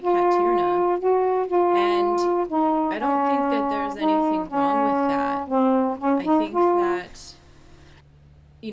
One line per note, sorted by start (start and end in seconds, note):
0.00 0.99 F4
0.99 1.47 F#4
1.47 2.47 F4
2.47 2.96 D#4
2.96 3.96 C#4
3.97 4.47 D#4
4.47 5.47 C#4
5.47 5.97 C4
5.98 6.23 C#4
6.23 6.48 D#4
6.50 7.00 F4